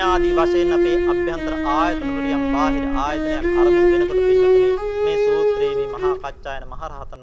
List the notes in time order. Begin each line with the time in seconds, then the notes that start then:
0.00 F4
1.35 D#4
2.01 C#4
3.07 D#4
3.41 F4
4.09 F#4
4.77 G#4
5.98 F#4